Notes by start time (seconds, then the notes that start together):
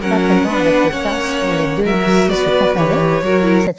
0.00 F#3 C#4 A#4 F#5
0.43 B3 B4
0.49 D4
0.90 A#3 C#4 C#5
1.84 F#3 F#4 A#4 E5
2.29 B3 B4 D5
2.76 E3 G4 C#5
3.22 F#3 F#4 A#4
3.42 E4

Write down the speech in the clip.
pas tellement avec le CAS où les deux ici se confondaient. Cette